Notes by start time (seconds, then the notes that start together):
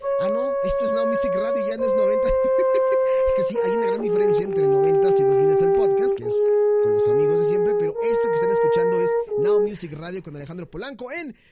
0.00 C#5
1.77 C5
3.54 A#4
3.99 G#4
4.44 G4
6.21 G#4
7.94 A#4
9.27 G#4